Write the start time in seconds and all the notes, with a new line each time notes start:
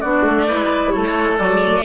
0.00 B3 D4 F#4 D5
0.25 A3
0.47 G#3 E4 B4
0.90 A3 A4 C#5
1.38 F#3 F#4 D5